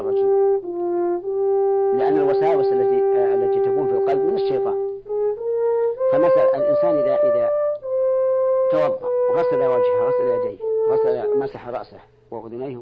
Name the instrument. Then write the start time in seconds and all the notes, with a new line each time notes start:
horn
0.00 G4
0.62 F4
1.22 G4
5.05 G#4
5.37 A#4
5.96 C5
6.57 D5
7.82 C5
9.01 B4
10.59 A4
11.19 G#4